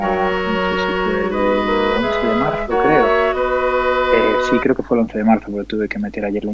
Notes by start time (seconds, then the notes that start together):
0.00 F#3 F#4 A#4 C#5
1.30 B3 B4 D#5
1.66 A#3
2.00 G#3 G#4 E5
2.67 A#3 F#4 C#5 F#5
3.02 E5
3.32 B3 B4 D#5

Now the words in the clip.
no sé si fue el 11 de marzo, creo. Eh, sí, creo que fue el 11 de marzo, pero tuve que meter ayer la